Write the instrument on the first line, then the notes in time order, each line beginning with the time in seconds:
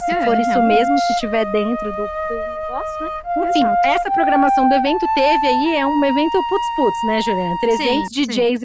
flute
0.00 F5
1.19 D#5
3.23 F5
4.05 G5
4.85 A5
5.65 A#5